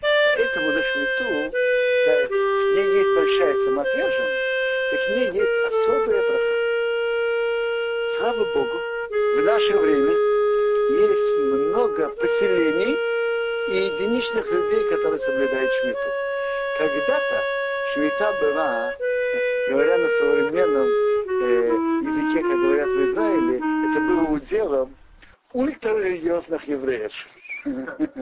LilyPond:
\new Staff \with { instrumentName = "clarinet" } { \time 4/4 \tempo 4 = 79 d''8 c''4. b'4 g'4~ | g'4 c''2 ais'8 a'8 | ais'1 | gis'1 |
ais'2. gis'4 | c''4 cis''2.~ | cis''4 b'4 ais'4 gis'4 | fis'8 e'8 dis'8 f'8 fis'8 e'8 dis'4 | }